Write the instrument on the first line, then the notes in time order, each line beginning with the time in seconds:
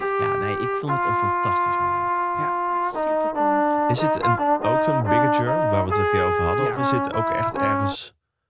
trombone
0.00 G4
0.88 F4
2.94 D#4
3.34 D4
3.98 D#4
4.21 F4
4.38 D4
4.62 D#4
5.05 D4
5.45 D#4
5.90 G#4
6.75 C#4
7.12 E4
7.55 C#4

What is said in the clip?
Ja, nee, ik vond het een fantastisch moment. ja. Ja, het is super cool. Is het een, ook zo'n bigature waar we het er een keer over hadden? Ja. Of is dit ook echt ergens